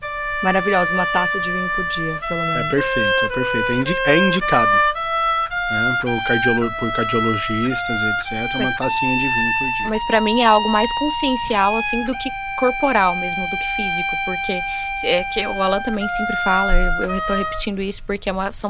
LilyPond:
\new Staff \with { instrumentName = "oboe" } { \time 4/4 \tempo 4 = 109 d''1 | e''4 c''4 b'4 c''4 | d''4 e''4 f''4 g''4 | e''2 f''4 g''4 |
a''2 ais''2~ | ais''4 gis''4 g''2~ | g''1~ | g''4 f''2 dis''4 | }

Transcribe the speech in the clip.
maravilhosa. Uma taça de vinho por dia, pelo menos. É perfeito, é perfeito. É, indi- é indicado. Né? Por, cardiolo- por cardiologistas e etc. Uma Mas- tacinha de vinho por dia. Mas pra mim é algo mais consciencial, assim, do que corporal mesmo, do que físico. Porque é que o Alan também sempre fala, eu, tô repetindo isso porque é uma- são